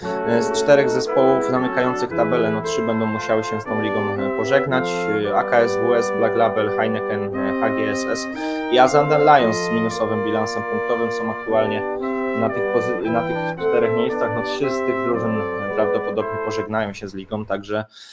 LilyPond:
<<
  \new Staff \with { instrumentName = "trumpet" } { \time 4/4 \tempo 4 = 115 fis'2 e'4 a'4 | b'4 c''2 d''4 | e''4 f''4 d''2~ | d''2 dis''2 |
g''4 f''4 dis''4 d''4~ | d''2. e''4 | d''4 g''4 fis''8 e''8 d''4 | e''4 d''2 c''4 | }
  \new Staff \with { instrumentName = "horn" } { \time 4/4 cis'4. dis'8 e'4 fis'4 | gis'4 a'2 g'4~ | g'4 a'4 g'2~ | g'1 |
ais'4 c''4 a'4 ais'4~ | ais'2 g'2~ | g'8 a'8 b'4 a'4. g'8~ | g'4 a'4 b'4 a'4 | }
  \new Staff \with { instrumentName = "trombone" } { \time 4/4 a2 b4 cis'8 d'8 | e'2 f'4 d'4 | c'8 b8 c'4 b2~ | b2 c'2 |
dis'4 c'4 f'2~ | f'2 d'4 c'4 | b4 e'8 d'8 c'4 d'4 | c'2 b4 e'4 | }
  \new Staff \with { instrumentName = "tuba" } { \time 4/4 fis8 gis8 a4. gis8 fis4 | e4 a2 b4 | c'4 f4 g2~ | g2 c'2 |
dis'4 a4 f4 ais4~ | ais2 b4 c'4 | g8 fis8 e4 a4 b4 | c'4 fis4 gis4 a4 | }
>>